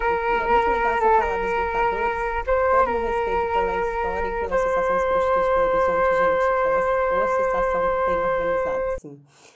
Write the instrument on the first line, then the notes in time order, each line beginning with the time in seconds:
flute
0.00 A#4
1.00 A4
1.20 A#4
2.46 C5
2.86 A#4
4.50 C5